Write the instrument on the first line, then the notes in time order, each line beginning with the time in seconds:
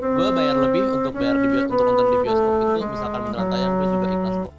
bassoon
0.00 C4
1.13 C#4
1.69 B3
2.24 A3
2.78 G#3
3.36 F#3